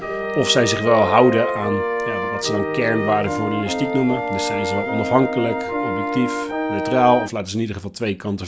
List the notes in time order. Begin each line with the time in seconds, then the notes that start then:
0.00 G3 G4 A#4 D#5
0.80 A3 F4 C5
1.61 A#3 A#4 D5
2.43 D#3 G4 D#5
3.23 D4 F4 F5
3.65 C4 D#4 A4
4.04 A#3 D4 A#4
4.85 C4 D#4
5.67 D4 F4
6.48 D#4 G5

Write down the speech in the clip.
of zij zich wel houden aan ja, wat ze dan kernwaarden voor journalistiek noemen. Dus zijn ze wel onafhankelijk, objectief, neutraal, of laten ze in ieder geval twee kanten